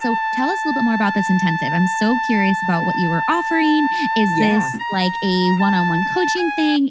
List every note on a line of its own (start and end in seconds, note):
0.00 4.79 A5
4.79 5.58 A#5
5.58 6.37 A5
6.37 6.76 G#5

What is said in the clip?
So tell us a little bit more about this intensive. I'm so curious about what you were offering. Is yeah. this like a one-on-one coaching thing?